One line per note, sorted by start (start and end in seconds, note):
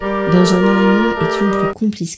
0.00 0.30 G3
0.00 0.59 G4
0.00 1.73 A#4
0.00 1.43 D5
0.32 0.59 A3
0.59 1.14 A#3
0.59 1.17 F4
1.14 1.43 A3
1.14 1.73 G4
1.43 1.73 G3
1.43 1.72 D#5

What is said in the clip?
Benjamin et moi étions plus complices